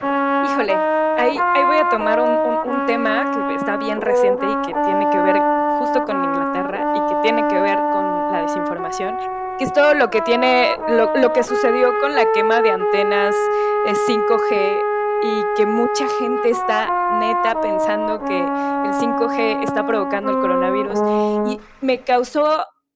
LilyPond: \new Staff \with { instrumentName = "trombone" } { \time 4/4 \tempo 4 = 89 cis'4 dis'4 f'4 dis'4 | cis'2 b8 cis'8 d'4~ | d'4 cis'4 d'2~ | d'4 fis'2 e'4 |
dis'4 gis'4 a'4 gis'4~ | gis'1~ | gis'8 fis'8 f'4 dis'4 cis'4~ | cis'2 c'4 gis4 | }